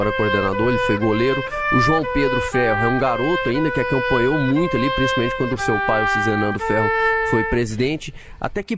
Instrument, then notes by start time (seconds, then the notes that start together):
oboe
0.00 C5
0.51 B4
1.00 C5
1.50 D5
2.02 B4
2.51 G4
3.05 C5
3.53 B4
4.54 C5
5.57 G4
6.59 A4